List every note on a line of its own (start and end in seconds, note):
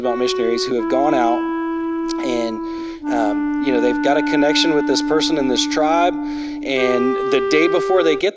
0.00 0.75 F#4
0.75 2.99 E4
2.99 6.74 D4
6.74 8.21 G4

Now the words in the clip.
about missionaries who have gone out and um, you know they've got a connection with this person in this tribe and the day before they get